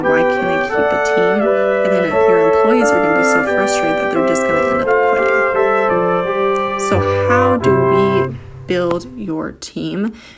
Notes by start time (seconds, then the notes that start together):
0.00 B3 G4 B4 G5
0.36 C#5
0.68 A3 A4 D5 F#5
1.40 G3 B4 E5
2.10 A3 A4 C#5
2.77 D4 D5 F5
3.13 C4
3.44 B3 G4 G5
4.15 C4 C5 E5
4.50 B3
4.83 A3 F4 F5
5.17 G4
5.53 G3 A4 E5
5.89 F3 D5
6.23 G3 G4
6.91 G2 B4
7.26 F4
7.59 C3 E4 G4 C5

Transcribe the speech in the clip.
Why can't I keep a team? And then uh, your employees are gonna be so frustrated that they're just gonna end up quitting. So, how do we build your team.